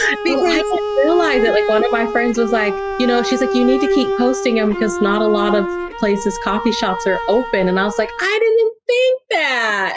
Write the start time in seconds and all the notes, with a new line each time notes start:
0.00 G#4
2.35 G4
4.73 F4
5.90 A#4